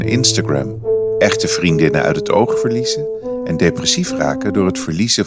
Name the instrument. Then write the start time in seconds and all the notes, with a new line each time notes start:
tuba
0.00 A2
0.83 A3
1.64 G#3
2.44 A3
3.22 B3
4.07 C4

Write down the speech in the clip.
Instagram, echte vriendinnen uit het oog verliezen en depressief raken door het verliezen